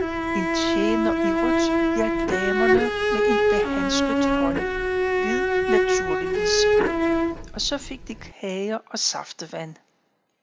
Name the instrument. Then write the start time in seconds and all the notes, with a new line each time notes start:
cello
0.00 E4
2.31 F#4
2.77 G#4
3.64 C#4
4.58 F#4
6.34 G#4
6.86 E4